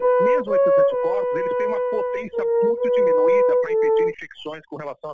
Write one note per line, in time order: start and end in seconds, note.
0.00 0.46 B4
0.47 0.90 C#5
0.90 2.28 B4
2.32 2.77 A#4
2.77 3.67 B4
3.67 4.13 A4